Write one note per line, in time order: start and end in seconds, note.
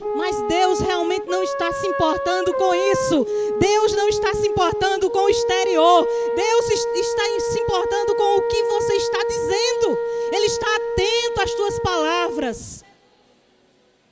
0.00 1.27 G#4
1.27 2.52 C#5
2.52 3.15 C5
3.16 5.05 G#4
5.06 12.63 A#4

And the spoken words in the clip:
Mas Deus realmente não está se importando com isso. Deus não está se importando com o exterior. Deus está se importando com o que você está dizendo. Ele está atento às tuas palavras.